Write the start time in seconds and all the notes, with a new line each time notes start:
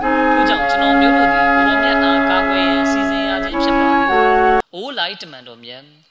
0.00 C4 D#4 G#4 G#5
0.57 C#4 F5
1.67 C#3 E5
3.50 C#4 E4 C#5 G#5
4.06 A3 F#4 F#5